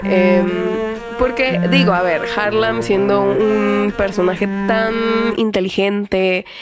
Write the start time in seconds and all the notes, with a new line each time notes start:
0.01 G3
0.48 A3
0.96 A#3
1.49 F3
1.96 A#3
2.44 A#2
2.91 C3
3.39 C4
3.90 A#3
4.12 G#3
4.39 G3
4.90 G#3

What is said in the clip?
Em, porque digo, a ver, Harlan siendo un personaje tan inteligente,